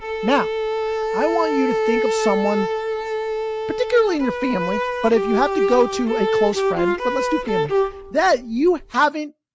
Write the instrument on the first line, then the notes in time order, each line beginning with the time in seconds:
violin
0.00 A4
4.19 B4
5.13 G4
6.07 A4
6.54 G4
6.77 F4
6.98 B4
7.47 A4
7.69 G4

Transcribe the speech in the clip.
Now, I want you to think of someone, particularly in your family, but if you have to go to a close friend, but let's do family, that you haven't